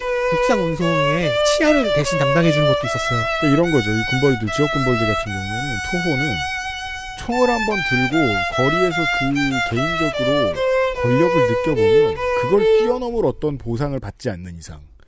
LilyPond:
\new Staff \with { instrumentName = "violin" } { \time 4/4 \tempo 4 = 148 b'2 cis''4 d''4 | e''8 d''8 cis''4 d''4 e''4~ | e''4 fis''2 e''4~ | e''4 fis''2.~ |
fis''2 a''4 g''4 | f''4 e''4 f''4 g''8 f''8 | e''4 d''4 c''4 b'4~ | b'4 a'4 b'4 a'4 | }